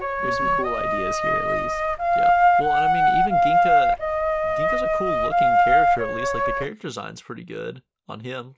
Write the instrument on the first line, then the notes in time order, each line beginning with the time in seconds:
flute
0.00 C#5
0.63 D#5
1.98 F5
2.61 F#5
3.29 F5
3.98 D#5
5.30 F5
5.98 C#5